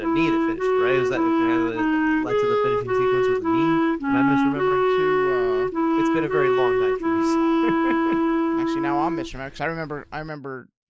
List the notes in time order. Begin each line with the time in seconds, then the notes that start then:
0.00 E4
0.56 F#4
1.12 E4
1.73 D#4
2.26 G#4
2.85 F#4
3.41 E4
3.98 C#4
4.55 F#4
5.71 E4
6.26 F#4
6.99 E4